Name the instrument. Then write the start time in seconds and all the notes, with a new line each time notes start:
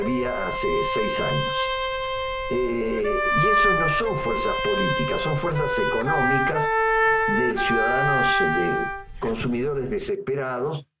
oboe
0.00 C5
3.03 D5
4.04 C5
5.53 B4
6.05 G4
6.52 A4
7.55 G4